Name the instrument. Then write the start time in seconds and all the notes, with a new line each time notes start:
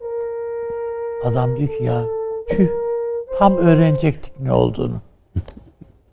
horn
0.00 A#4
1.65 A4
2.45 A#4
3.27 C5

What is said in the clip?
Adam diyor ki ya tüh tam öğrenecektik ne olduğunu.